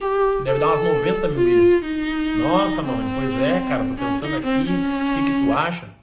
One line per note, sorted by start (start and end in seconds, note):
0.01 0.46 G4
0.46 1.36 A4
1.36 1.81 F4
1.81 2.83 D#4
2.83 3.96 C4
3.98 4.20 C#4
4.24 4.42 D#4
4.42 4.65 C4
4.66 5.56 C#4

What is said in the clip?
Que deve dar umas 90 mil milhas. Nossa, Marrone, pois é, cara, tô pensando aqui, o que, que tu acha?